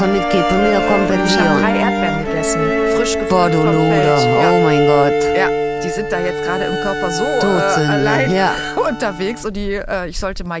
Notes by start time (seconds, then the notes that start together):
0.00 A#3 D4 D5 F5
0.55 A3 C5
1.09 G3 A#4 G5
1.68 F5
2.21 A3 C#4 A4 E5
3.34 D3 D4 F5
6.11 F#5